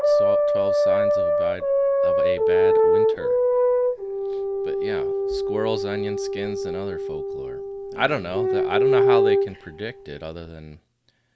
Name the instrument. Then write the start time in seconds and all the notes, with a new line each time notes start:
horn
0.00 D5
1.59 C#5
2.37 A4
3.19 B4
3.98 G4
8.31 F#4
8.71 G4